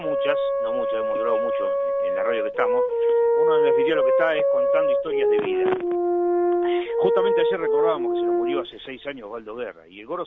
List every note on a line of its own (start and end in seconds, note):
0.00 2.53 C#5
2.54 2.88 B4
2.88 3.93 A#4
3.93 4.29 C5
4.31 5.04 C#5
5.06 5.42 G#4
5.42 5.78 F#4
5.78 6.86 F4
6.86 7.58 A#4
7.59 7.95 A4
7.95 8.67 F4